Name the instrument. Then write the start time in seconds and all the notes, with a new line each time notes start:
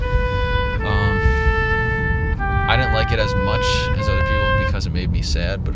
oboe
0.00 B4
0.78 A4
2.38 G4
3.17 B4
3.97 C5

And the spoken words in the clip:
Um, I didn't like it as much as other people because it made me sad, but